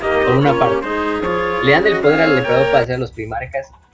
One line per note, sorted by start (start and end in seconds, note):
0.00 0.42 D#3
0.00 0.21 A#3
0.00 0.40 G4
0.00 0.40 D#5
0.22 0.42 C4
0.40 0.82 A#3
0.40 0.83 C#4
0.40 0.62 F4
0.40 0.80 C#5
0.62 0.82 G4
0.81 1.21 G#3
0.81 1.23 D#4
0.81 2.03 G#4
0.81 1.21 C5
1.21 1.61 F3
1.21 1.82 F4
1.21 1.82 C#5
1.64 2.03 C#3
1.82 2.02 F#4
1.82 2.02 D#5
2.02 2.22 C#4
2.02 2.43 G#4
2.02 2.84 C#5
2.02 2.43 F5
2.22 2.42 C4
2.43 2.84 A#3
2.43 2.84 A#4
2.43 2.83 G5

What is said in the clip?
por una parte, le dan el poder al emperador para hacer los primarcas.